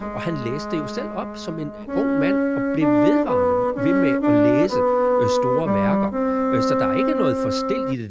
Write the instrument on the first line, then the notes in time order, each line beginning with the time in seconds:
bassoon
0.00 G#3
1.86 C#4
2.80 D4
3.26 B3
3.75 C#4
4.21 D4
4.68 B3
5.65 G3
6.10 C4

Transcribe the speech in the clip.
Og han læste jo selv op som en ung mand og blev vedvarende ved med at læse øh, store værker. Øh, så der er ikke noget forstilt i det.